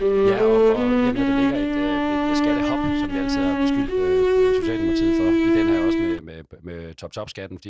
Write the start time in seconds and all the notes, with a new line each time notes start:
0.00 G3
0.36 A3
0.75 B3
1.14 C#4
1.53 D4
3.09 C#4
3.87 F#4
4.62 E4